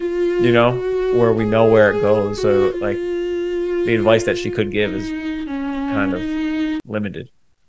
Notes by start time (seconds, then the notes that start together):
0.00 F4
0.68 F#4
1.37 G#4
2.37 F#4
2.71 F4
4.81 D#4
5.46 C#4
6.14 D#4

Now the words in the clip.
you know, where we know where it goes. So, like, the advice that she could give is kind of limited.